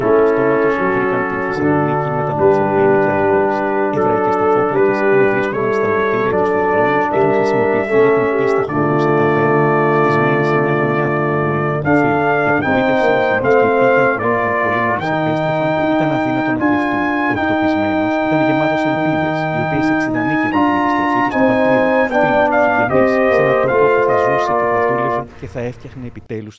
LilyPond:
<<
  \new Staff \with { instrumentName = "trumpet" } { \time 4/4 \tempo 4 = 76 a'2. b'4~ | b'4 a'4 b'4 cis''4 | d''4 e''2 d''4~ | d''2. f''4 |
g''4 f''4 d''4 g''4~ | g''4 gis''4 g''2~ | g''4. gis''8 ais''4 gis''4 | g''8 f''8 dis''4 f''8 dis''8 d''4 | }
  \new Staff \with { instrumentName = "horn" } { \time 4/4 e'4 fis'2 g'4~ | g'4 a'4 g'4 a'4~ | a'4 ais'4 a'8 g'8 f'4~ | f'2. a'4 |
c''2 ais'2~ | ais'1~ | ais'2. c''4 | d''4 c''2 ais'4 | }
  \new Staff \with { instrumentName = "trombone" } { \time 4/4 cis'2 d'2~ | d'2. e'4 | d'2 cis'4 a4~ | a2. d'4 |
dis'4 c'4 f'4 dis'4~ | dis'4 f'4 dis'2~ | dis'2 f'4 dis'4 | d'4 g'4 f'2 | }
  \new Staff \with { instrumentName = "tuba" } { \time 4/4 a4 fis4 d4 g4~ | g4 fis4 g2 | fis4 g4 a4 d4~ | d2. d'4 |
c'8 ais8 a4 ais4 dis4 | dis'4 d'4 dis'2 | dis4 dis'4 d'4 c'4 | b4 c'8 ais8 a4 ais4 | }
>>